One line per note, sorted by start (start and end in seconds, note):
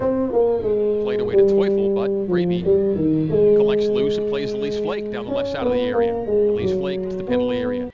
0.00 0.32 C4
0.32 0.63 A#3
0.63 1.29 G#3
1.32 2.28 G3
2.28 2.61 F3
2.64 2.95 G3
2.95 3.28 D#3
3.30 5.27 G#3
5.27 5.60 C#4
5.61 5.93 B3
5.93 6.26 A#3
6.26 6.59 G#3
6.61 7.27 F#3
7.27 7.90 B3